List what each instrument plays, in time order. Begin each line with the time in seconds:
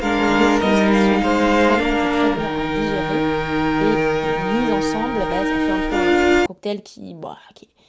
0.00 cello G#3, viola D4, violin A#4 F5
0.60 cello G3, viola D#4, violin D#5
0.93 violin F5
1.21 cello G#3, violin C5
1.77 cello A#3, viola D4, violin A#4
2.36 cello D#3, viola D#4, violin G5
5.31 cello D#4
5.90 cello D4, viola F4, violin F5